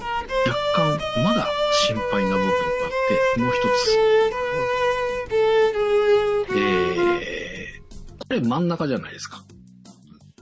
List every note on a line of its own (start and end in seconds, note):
0.00 0.24 A#4
0.28 0.50 C5
0.50 0.98 D5
0.99 1.44 D#5
1.44 1.91 D5
1.95 2.90 B4
2.90 3.37 C5
3.38 3.85 B4
3.85 4.31 A4
4.31 5.26 B4
5.30 5.73 A4
5.73 6.44 G#4
6.48 6.95 F#4
6.95 7.19 F4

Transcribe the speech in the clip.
い。若干まだ心配な部分があって、もう一つ。はい。えー、これ真ん中じゃないですか。